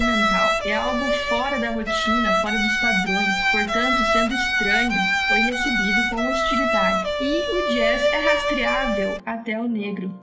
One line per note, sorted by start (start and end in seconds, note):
0.00 0.60 E5
0.60 1.83 D5
1.86 2.46 E5
2.46 3.06 F#5
3.06 3.67 G5
3.67 4.28 E5
4.30 4.89 F#5
4.89 5.50 G5
5.51 6.13 F#5
6.17 7.04 E5
7.04 9.18 D5